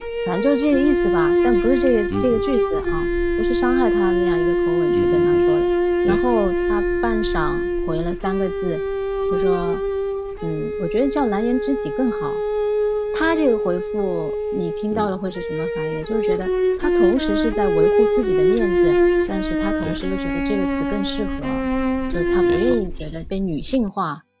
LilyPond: \new Staff \with { instrumentName = "viola" } { \time 4/4 \tempo 4 = 84 ais'4 f'2 g'4 | f'1~ | f'2.~ f'8 g'8~ | g'2~ g'8 gis'4.~ |
gis'1~ | gis'4. ais'4 gis'8 fis'8 f'8 | dis'8 gis'4 fis'8 f'4 dis'4 | cis'2 c'4 f'4 | }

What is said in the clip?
反正就是这个意思吧，但不是这个这个句子啊，不是伤害他那样一个口吻去跟他说的。然后他半晌回了三个字，他说嗯，我觉得叫蓝颜知己更好。他这个回复你听到了会是什么反应？就是觉得他同时是在维护自己的面子。但是他同时又觉得这个词更适合，就他不愿意觉得被女性化，